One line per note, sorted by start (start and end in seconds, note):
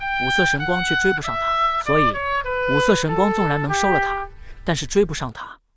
0.00 0.59 G5
0.59 1.20 F#5
1.23 1.84 E5
1.85 2.13 D5
2.13 2.44 C#5
2.44 3.05 B4
3.07 3.68 A4
3.68 4.29 G4